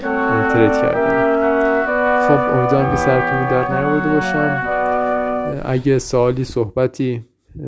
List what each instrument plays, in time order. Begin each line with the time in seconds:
0.00 bassoon A3, clarinet C4, oboe F#4, flute C#5
0.48 flute D5
0.91 bassoon A#3, clarinet C#4, oboe G4, flute E5
1.40 oboe F#4
1.84 bassoon B3, clarinet B3, flute D5
2.74 bassoon E3, oboe G4, flute C#5
3.68 bassoon F#3, oboe F#4
4.19 clarinet A#3
4.60 bassoon B2, clarinet B3, flute D5